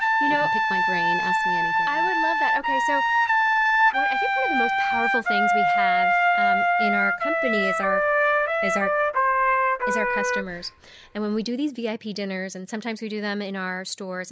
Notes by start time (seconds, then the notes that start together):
0.00 A5
2.63 A#5
3.27 A5
3.93 G5
5.25 F5
7.19 E5
7.82 D5
8.47 E5
8.80 D5
9.14 C5
9.80 B4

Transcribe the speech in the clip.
You You know, pick my brain, ask me anything. I would love that. Okay, so what I think one of the most powerful things we have um, in our company is our is our is our customers. And when we do these VIP dinners, and sometimes we do them in our stores,